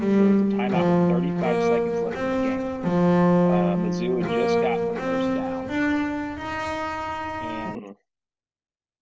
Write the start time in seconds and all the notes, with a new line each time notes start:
0.00 G3
0.73 F3
1.41 A#3
2.14 C4
2.83 F3
4.26 A#3
4.98 C4
5.69 D4
6.37 D#4